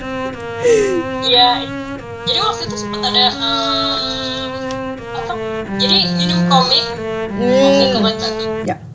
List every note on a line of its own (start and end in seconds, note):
0.00 0.33 C4
0.33 0.66 A#3
0.66 1.33 C4
1.35 1.99 C#4
1.99 2.65 A#3
2.65 3.32 G#3
3.32 3.98 C#4
3.98 4.98 C4
4.98 5.31 A#3
5.31 5.64 A3
5.68 6.01 G3
6.01 6.66 F3
6.66 6.97 A#3
6.97 7.29 A3
7.29 7.96 G3
8.02 8.65 A3